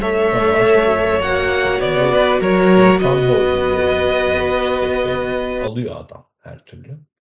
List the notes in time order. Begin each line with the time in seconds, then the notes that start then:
0.00 A3 A4 C#5 E5
1.19 A#3 F#4 F#5
1.79 B3 D5
2.10 B4
2.40 F#3 A#4 C#5
2.99 B3 B4 D#5